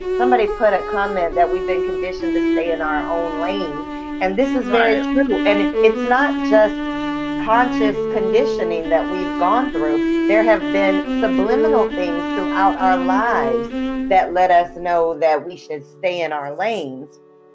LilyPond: \new Staff \with { instrumentName = "viola" } { \time 4/4 \tempo 4 = 136 fis'4 gis'2 fis'4~ | fis'4 e'4 d'2~ | d'2 cis'8 b8 cis'4 | d'4 a8 b8 cis'4 d'4~ |
d'4 cis'4 a2 | d'2 e'2 | d'4 c'4 a4 d'4~ | d'4 c'4 ais4 c'4 | }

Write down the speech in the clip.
somebody put a comment that we've been conditioned to stay in our own lane. And this is very right. true. And it's not just conscious conditioning that we've gone through. There have been subliminal things throughout our lives that let us know that we should stay in our lanes.